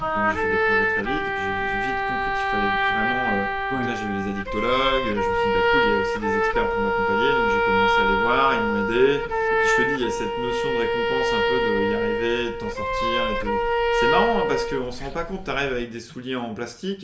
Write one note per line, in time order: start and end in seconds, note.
0.00 0.34 D#4
0.34 1.03 A4
1.04 4.45 G4
4.45 5.14 C5
5.15 6.19 A#4
6.21 6.54 A4
6.54 9.29 A#4
9.29 9.98 A4
10.00 12.75 A#4
12.75 13.44 C5
13.45 14.83 A#4